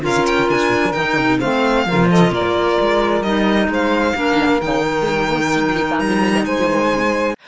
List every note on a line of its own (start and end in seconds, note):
0.00 0.49 C#4
0.00 0.92 F4
0.00 1.39 A#4
0.00 0.26 F5
0.26 0.49 G5
0.49 0.94 D4
0.49 0.92 G#5
0.92 1.39 D#4
0.92 1.41 D#4
0.92 1.37 G5
1.39 1.85 A3
1.39 1.87 C4
1.39 1.85 C5
1.39 2.08 F5
1.85 2.31 F3
1.85 3.24 F4
1.85 2.08 A#4
2.08 2.31 A4
2.08 2.33 D#5
2.31 2.77 A#3
2.31 3.68 A#4
2.31 3.22 D5
2.80 3.21 G#3
3.21 3.67 G3
3.21 4.15 D#4
3.21 3.68 D#5
3.67 4.13 G#3
3.67 4.15 C5
3.73 4.61 F5
4.15 4.60 A#3
4.15 4.60 D4
4.15 6.44 A#4
4.61 5.98 D#3
4.61 7.34 D#4
4.61 5.98 G5
5.99 6.44 G3
5.99 6.45 A#5
6.45 7.34 G#3
6.45 7.34 C5
6.45 7.34 G#5